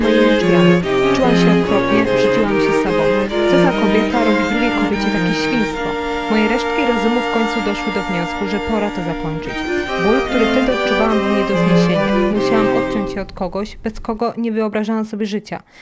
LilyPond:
<<
  \new Staff \with { instrumentName = "violin" } { \time 4/4 \tempo 4 = 146 c''4 cis''4 dis''2 | cis''4 c''4 ais'4 c''4 | d''4 dis''4 f''2 | g''2 f''2~ |
f''1~ | f''2. g''4~ | g''4 f''4 g''4 dis''4 | d''2 c''2 | }
  \new Staff \with { instrumentName = "violin" } { \time 4/4 gis'2 g'4 gis'4~ | gis'8 g'8 gis'4 g'4 gis'4 | ais'2 c''4 ais'4~ | ais'1~ |
ais'1~ | ais'1 | dis''2 d''4 c''4~ | c''4 b'4 g'2 | }
  \new Staff \with { instrumentName = "viola" } { \time 4/4 dis'4 f'4 dis'8 cis'8 c'4 | cis'4 dis'2. | f'4 dis'2 d'4 | dis'2 d'2~ |
d'1~ | d'2. dis'8 f'8 | g'4 c'4 g'2 | gis'4 g'8 f'8 dis'2 | }
  \new Staff \with { instrumentName = "cello" } { \time 4/4 gis4 f4 c4 f4 | ais,4 c8 cis8 dis4 gis8 g8 | gis8 f8 g4 gis4 ais8 gis8 | g8 f8 dis4 ais2~ |
ais1~ | ais2. dis'8 d'8 | c'8 ais8 a4 b4 c'4 | f4 g4 c2 | }
>>